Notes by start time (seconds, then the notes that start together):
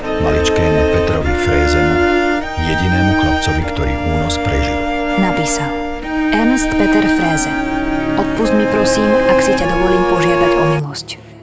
0.00 C4 D#4 A4 D#5
1.17 A#4
1.23 D4 F4 F5
2.38 D#4 G5
3.62 A#3 D4 F5
6.02 D#4 G5
7.19 C#4
8.40 C4 C5 G#5
9.59 A#3 F4 C#5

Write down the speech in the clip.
maličkému Petrovi Frézemu, jedinému chlapcovi, ktorý únos prežil. Napísal Ernst Peter Fréze Odpust mi prosím, ak si ťa dovolím požiadať o milosť.